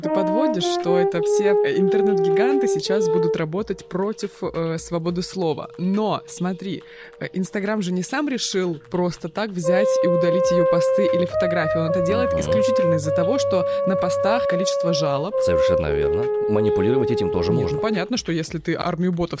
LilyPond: \new Staff \with { instrumentName = "horn" } { \time 4/4 \tempo 4 = 106 dis'4 f'8 g'8 gis'4 g'4~ | g'4 a'4 ais'2~ | ais'1~ | ais'1~ |
ais'4 c''2. | dis''4 cis''4 c''4 cis''4~ | cis''2. c''4 | gis'1 | }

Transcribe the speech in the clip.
ты подводишь, что это все интернет-гиганты сейчас будут работать против э, свободы слова. Но, смотри, э, Инстаграм же не сам решил просто так взять и удалить ее посты или фотографии. Он это делает uh-huh. исключительно из-за того, что на постах количество жалоб. Совершенно верно. Манипулировать этим тоже Нет, можно. Ну, понятно, что если ты армию ботов